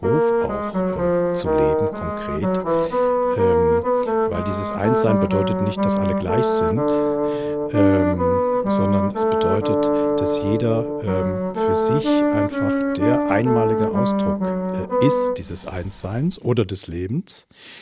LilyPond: \new Staff \with { instrumentName = "bassoon" } { \time 4/4 \tempo 4 = 125 ais4 gis8 fis8 f4 dis4 | gis4 fis8 e8 b4 ais4 | b8 a8 gis4 a8 g8 fis4 | g4 a4 d2 |
d'4 b4 g4 a4 | d2. fis4 | a4 d'4 cis'4 d'4 | a4 g4 fis4 b4 | }